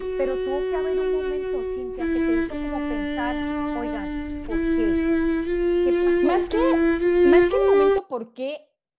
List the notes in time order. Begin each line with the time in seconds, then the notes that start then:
0.00 F#4
1.99 E4
2.51 D4
4.50 E4
5.46 F4
6.52 E4
7.00 F4
7.50 G4